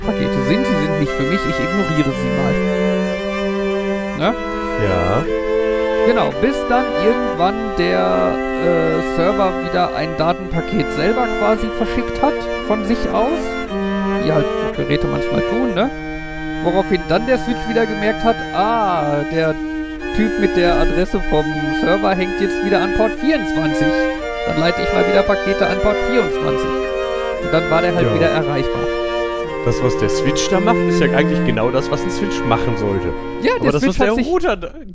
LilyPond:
<<
  \new Staff \with { instrumentName = "violin" } { \time 4/4 \tempo 4 = 57 d''4 e''4 d''2 | e''4 c''4 d''4 e''4~ | e''2 f''4 d''4~ | d''8 dis''16 f''16 dis''4 d''4 g''4~ |
g''2. gis''4 | g''4 gis''4 g''4 f''4 | g''8 f''8 dis''4 f''8 dis''8 d''4 | c''2 ais'2 | }
  \new Staff \with { instrumentName = "violin" } { \time 4/4 b'4 c''2. | b'4 a'4 g'2~ | g'2 f'2~ | f'4 ais'2.~ |
ais'1~ | ais'2~ ais'8 c''8 d''4~ | d''4 c''2 ais'4~ | ais'4 a'4 f'2 | }
  \new Staff \with { instrumentName = "viola" } { \time 4/4 g'2 a'4 g'4 | e'2 d'4 c'4~ | c'2. ais4 | c'4 g'4 f'4 dis'4~ |
dis'2. f'4 | dis'4 f'4 dis'4 ais'8 gis'8 | g'2 f'2 | g'4 f'8 dis'8 cis'2 | }
  \new Staff \with { instrumentName = "cello" } { \time 4/4 g4 c'4 fis4 g4 | gis4 a4 b4 c'4~ | c'2 a4 ais4 | a4 g8 a8 ais4 dis4~ |
dis2 dis'4 d'4 | dis'4 d'4 dis'4 ais4 | b4 c'8 ais8 a4 ais4 | dis4 f4 ais,2 | }
>>